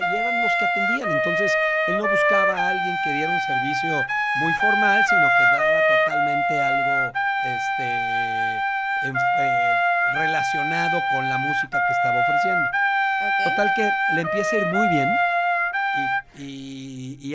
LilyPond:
\new Staff \with { instrumentName = "trumpet" } { \time 4/4 \tempo 4 = 118 f''2 dis''2 | d''4 g''2. | gis''4 g''4 f''4 dis''4 | f''2 g''2~ |
g''2 f''2 | g''2. f''4~ | f''4 g''2. | dis''4 f''2 g''4 | }